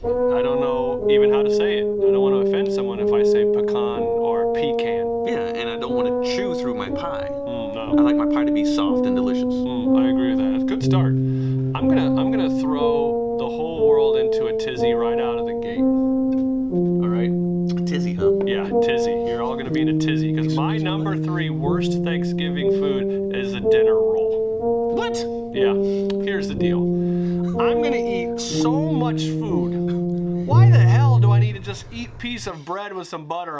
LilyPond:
\new Staff \with { instrumentName = "tuba" } { \time 4/4 \tempo 4 = 61 b4 gis4 g4 gis4 | ais2 b4 cis'4 | d'4 b4 c'4 c4 | c'4 ais4 a4 ais4 |
c'4 f4. g8 ais4 | dis2 f4 g4 | a4 ais4 g4 f4 | ais4 dis4 f4 ais,4 | }